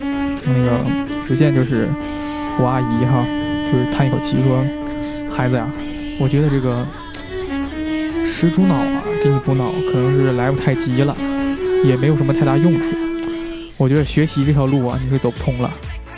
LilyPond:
\new Staff \with { instrumentName = "viola" } { \time 4/4 \tempo 4 = 140 cis'4 b4 cis'8 d'8 e'4 | d'1~ | d'1~ | d'1~ |
d'4 fis'8 cis'8 dis'4 e'8 dis'8 | cis'4 gis'4 fis'2~ | fis'4 e'8 dis'8 cis'4 fis'4 | e'1 | }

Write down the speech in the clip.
那个只见就是我阿姨哈，就是叹一口气说，孩子呀，我觉得这个吃猪脑啊，给你补脑可能是来不太及了，也没有什么太大用处。我觉得学习这条路啊，你是走不通了。